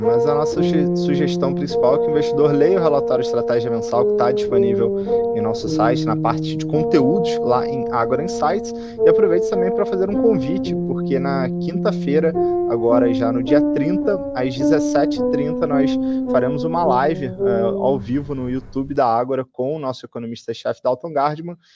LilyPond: \new Staff \with { instrumentName = "tuba" } { \time 4/4 \tempo 4 = 107 ais4 f2 ais4~ | ais2. gis4 | g4 ais4 dis2 | ais1 |
a4 ais4 c'4 f4~ | f2 f'4 c'4 | d'4 cis'4 d'4 b4 | c'4 b4 fis4 g4 | }